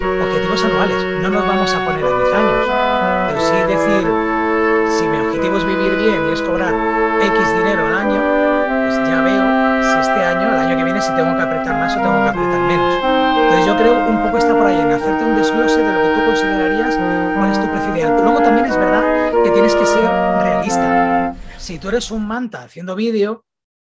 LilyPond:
<<
  \new Staff \with { instrumentName = "flute" } { \time 4/4 \tempo 4 = 90 cis''2 fis''4 d''4 | e''4. d''8 cis''2 | b'2 cis''2 | d''4 e''2.~ |
e''4. f''4 gis''4 g''8~ | g''8 f''2 g''4.~ | g''2. f''4 | dis''4 d''4 dis''4 f''4 | }
  \new Staff \with { instrumentName = "oboe" } { \time 4/4 ais'2 cis''4 b'4~ | b'4 a'8 gis'8 a'2 | b'2 a'2 | g'1~ |
g'4. gis'8 ais'8 c''4.~ | c''4. ais'2~ ais'8~ | ais'2.~ ais'8 gis'8 | fis'8 gis'8 ais'2 a'4 | }
  \new Staff \with { instrumentName = "clarinet" } { \time 4/4 fis'1 | b4 e'2.~ | e'1 | d'4 c'2.~ |
c'2~ c'8 f'4 dis'8~ | dis'4. d'4 dis'4.~ | dis'2. d'4 | dis'4 f'4 ais4 c'4 | }
  \new Staff \with { instrumentName = "bassoon" } { \time 4/4 fis2. b8 a8 | gis8 fis8 e4 a2 | gis2 a2 | b4 c'2.~ |
c'4. gis8 g8 f4 c'8 | ais8 gis4 ais4 dis4.~ | dis4. f8 g8 gis8 ais4 | b4 ais8 gis8 fis4 f4 | }
>>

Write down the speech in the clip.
objetivos anuales. No nos vamos a poner a 10 años, pero sí decir, si mi objetivo es vivir bien y es cobrar X dinero al año, pues ya veo si este año, el año que viene, si tengo que apretar más o tengo que apretar menos. Entonces yo creo un poco está por ahí en hacerte un desglose de lo que tú considerarías cuál es tu precio ideal. Luego también es verdad que tienes que ser realista. Si tú eres un manta haciendo vídeo,